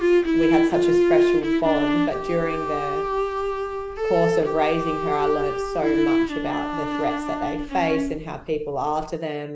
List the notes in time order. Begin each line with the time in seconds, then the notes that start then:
0.00 F4
0.24 E4
0.72 F4
1.43 E4
1.63 D4
2.11 G4
3.97 A4
4.45 G4
5.82 E4
6.28 D4
7.68 C#4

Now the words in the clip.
we had such a special bond. But during the course of raising her, I learned so much about the threats that they face and how people are to them.